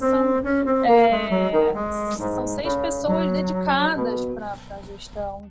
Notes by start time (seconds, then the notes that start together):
0.00 C4
0.43 C#4
0.65 C4
0.87 A#3
1.10 G#3
1.29 F#3
1.51 D#3
1.73 G#3
2.18 G#2
2.63 C#3
3.07 F#3
3.93 B2